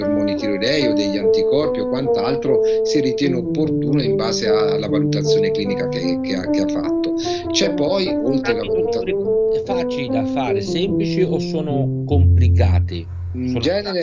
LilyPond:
\new Staff \with { instrumentName = "tuba" } { \time 4/4 \tempo 4 = 149 d'4 cis'4 d'4 a4 | b4 ais4 a2 | f8 e8 d4 g4 a4 | d4 a4 b4 c'4 |
d'4 e'4 f'8 e'8 d'8 cis'8 | d'8 c'8 ais8 a8 ais8 g8 a4 | b4 c'4 g8 f8 e4 | f4 c4 f,2 | }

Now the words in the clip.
ormoni tiroidei o degli anticorpi o quant'altro, se ritiene opportuno in base a, alla valutazione clinica che, che, ha, che ha, fatto. C'è sono poi, oltre alla valutazione... Facili da fare, semplici o sono complicati? In genere